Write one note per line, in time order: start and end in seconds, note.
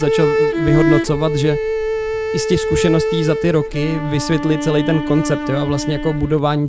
0.00 0.52 A4
0.52 1.05 E4
1.06 3.71 A4
3.72 6.37 D4